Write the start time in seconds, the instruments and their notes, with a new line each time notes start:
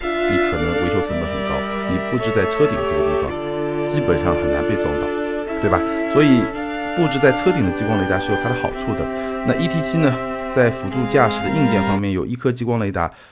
0.00 cello D4, viola F4, violin E5 F5
0.54 viola A4, violin D5
1.08 cello G3, viola A#4, violin E5
2.17 cello A3, viola A4, violin C#5
2.74 viola G4
3.26 cello D3, viola F4, violin A4 D5
4.40 cello D4
5.45 cello C#4, viola E4, violin E5
6.52 viola D4, cello D4, violin F5
7.62 cello B3, violin G4 G5
8.73 cello C4, viola C4, violin E5
10.90 cello G#3, violin G#4 F5
11.44 cello G3, violin A#4